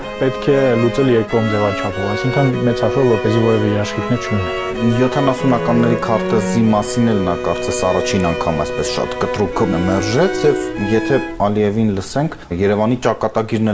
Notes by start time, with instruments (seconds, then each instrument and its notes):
0.00 cello G#3, viola G#4, violin C5 D#5
1.28 cello C#4, violin C#5 E5
1.89 cello A#3, viola F#4, violin F#5
2.52 cello B3, violin B4 D#5
3.80 cello G#3, viola G#4, violin E5
4.09 cello A#3, viola F#4, violin C#5
4.74 cello B3, violin B4 D#5
5.36 cello E3, viola G#4, violin C#5
6.01 cello F#3, viola F#4, violin A#4
6.63 cello B2, violin B4 D#5
8.88 cello B3
9.49 cello C#4, viola E4, violin F#5
10.12 cello D#4, viola F#4
10.72 viola E4, cello E4, violin G#5